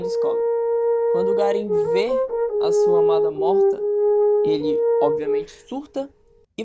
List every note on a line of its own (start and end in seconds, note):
0.00 1.65 A#4
1.65 1.84 G#4
1.84 2.05 A#4
2.07 2.28 C5
2.29 2.49 A#4
2.49 3.33 G#4
3.34 3.76 G4
3.76 4.59 G#4
4.60 5.23 A#4
5.23 5.44 G#4